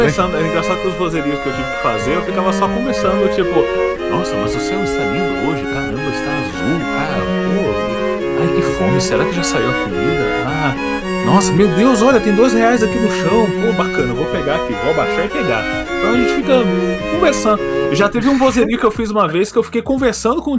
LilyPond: <<
  \new Staff \with { instrumentName = "violin" } { \time 4/4 \tempo 4 = 106 dis''2 f''2 | dis''2 cis''4 dis''4 | f''2 fis''8 gis''4 fis''8 | f''8 dis''2 cis''4.~ |
cis''8 fis''4 f''4 fis''8 gis''8 ais''8~ | ais''8 gis''2 ais''4. | fis''4 dis''4 f''4 fis''4 | f''4 dis''2 cis''4 | }
  \new Staff \with { instrumentName = "violin" } { \time 4/4 c''2 cis''2~ | cis''4 c''4 ais'4 gis'4~ | gis'2.~ gis'8 cis''8~ | cis''4. c''4 gis'4 ais'8 |
b'8 cis''4 gis'4 ais'8 b'8 cis''8 | ais'8 dis''4 cis''2~ cis''8~ | cis''4 b'2 cis''8 dis''8 | cis''8 gis'8 ais'4 c''4 gis'4 | }
  \new Staff \with { instrumentName = "viola" } { \time 4/4 gis'2. ais'4~ | ais'4 gis'4 f'8 fis'8 f'8 dis'8~ | dis'8 cis'2 dis'4 cis'8~ | cis'8 ais'4 gis'8 fis'8 f'4 fis'8~ |
fis'8 cis'8 dis'8 f'8 dis'8 cis'4 fis'8~ | fis'4. f'4 fis'4.~ | fis'2 gis'4 fis'8 dis'8 | f'4 fis'8 f'8 dis'4 f'4 | }
  \new Staff \with { instrumentName = "cello" } { \time 4/4 gis2 cis'8 c'8 ais8 gis8 | g4 gis4 ais4 c'4 | cis'2~ cis'8 c'4 ais8 | gis8 fis4 gis4 cis4 fis8 |
gis8 ais8 b8 cis'8 b8 ais8 gis8 fis8~ | fis8 b4 cis'4 fis4.~ | fis4 b4 ais8 gis8 ais8 c'8 | cis'4 fis4 gis4 cis4 | }
>>